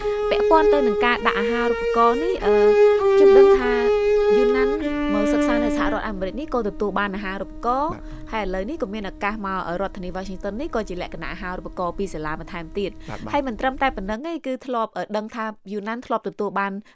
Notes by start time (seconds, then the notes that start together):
0.00 G#4
1.17 A#4
2.40 G#4
2.98 G4
3.59 G#4
4.81 D4
5.99 D#4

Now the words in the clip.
ពាក់ព័ន្ធទៅនឹងការដាក់អាហារូបករណ៍នេះអឺខ្ញុំដឹងថាយូណានមកសិក្សានៅសហរដ្ឋអាមេរិកនេះក៏ទទួលបានអាហារូបករណ៍ ហើយឥឡូវនេះក៏មានឱកាសមករដ្ឋធានី Washington នេះក៏ជាលក្ខណៈអាហារូបករណ៍ពីសាលាបន្ថែមទៀត ហើយមិនត្រឹមតែប៉ុណ្្នឹងទេគឺធ្លាប់ដឹងថាយូណានធ្លាប់ទទួលបាន